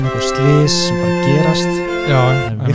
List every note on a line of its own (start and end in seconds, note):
0.00 0.62 C4
0.00 0.62 G4
0.00 2.49 C5
0.00 0.64 E5
0.63 1.85 F3
0.63 2.49 F4
0.63 1.87 A5
1.85 2.47 A3
1.85 2.49 F5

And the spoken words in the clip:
svona einhver slis sem bara gerast já, en einmitt.